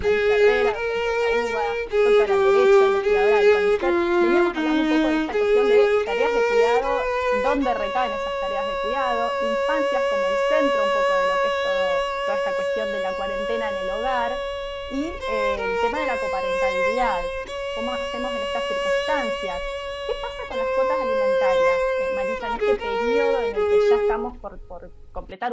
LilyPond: \new Staff \with { instrumentName = "violin" } { \time 4/4 \tempo 4 = 79 gis'4 ais'4. gis'8 g'4 | gis'4 f'4 dis'4 gis'4 | ais'4 b'4 cis''2~ | cis''1~ |
cis''1 | c''8 ais'8 c''2 cis''4~ | cis''2. c''4~ | c''4. ais'16 gis'16 ais'4 gis'4 | }